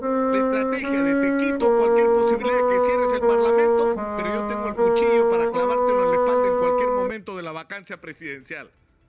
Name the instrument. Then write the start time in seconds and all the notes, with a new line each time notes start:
bassoon
0.00 C4
0.81 C#4
1.59 A#3
2.40 B3
3.20 A#3
3.95 G#3
4.76 A#3
5.51 B3